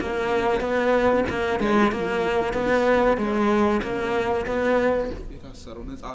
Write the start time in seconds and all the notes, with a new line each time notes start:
0.00 A#3
0.60 B3
1.29 A#3
1.59 G#3
1.91 A#3
2.53 B3
3.17 G#3
3.82 A#3
4.46 B3